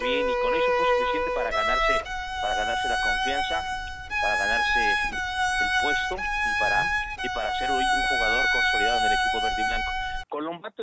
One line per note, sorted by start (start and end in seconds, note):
0.00 1.50 B4
1.50 2.02 E5
2.05 4.09 F#5
4.09 5.11 G#5
5.11 6.14 F#5
6.17 7.17 G#5
7.17 10.24 F#5